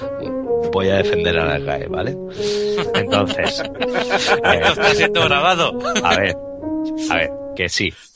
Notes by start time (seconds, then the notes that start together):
0.00 C#4
0.24 C4
0.45 A#3
0.97 G#3
1.43 C#3
1.87 F#3
2.36 G#3
2.85 A#3
3.06 C4
3.28 C#4
3.78 B3
4.26 A#3
4.75 G#3
5.22 F#3
5.70 B3
6.14 C#4
6.62 D#4
7.11 C#4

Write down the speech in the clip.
voy a defender a la GAE, ¿vale? Entonces, eh, Esto está siendo grabado. a ver, a ver, que sí,